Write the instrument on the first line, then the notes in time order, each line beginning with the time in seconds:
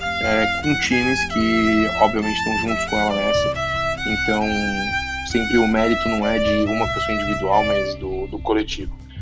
violin
0.00 F5
0.63 F#5
0.90 G#5
1.29 E5
2.22 A5
2.67 E5
2.87 F#5
3.09 D5
3.55 E5
3.97 F#5
4.40 G5
5.30 F#5
5.76 E5
6.21 D5
6.65 E5
7.51 D5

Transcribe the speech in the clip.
é, com times que, obviamente, estão juntos com ela nessa então, sempre o mérito não é de uma pessoa individual, mas do, do coletivo.